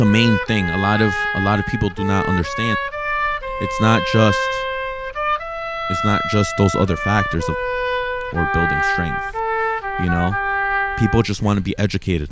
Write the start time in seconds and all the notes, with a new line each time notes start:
0.00 B4
0.46 G#4
1.96 A4
2.43 C#5
2.91 D5
3.41 C5
5.14 D5
5.39 E5
6.87 D5
7.38 B4
8.34 G4
9.33 A4
9.81 G4
10.06 F#4
10.30 G4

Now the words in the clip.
a main thing a lot of a lot of people do not understand it's not just it's not just those other factors of or building strength you know people just want to be educated